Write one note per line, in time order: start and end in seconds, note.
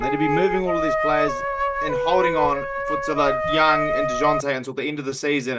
0.00 0.61 G#4
0.65 1.27 D#5
1.27 1.88 C#5
1.88 2.51 B4
2.53 3.14 C#5
3.14 4.40 D#5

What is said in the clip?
They'd be moving all of these players and holding on for to like Young and Dejounte until the end of the season,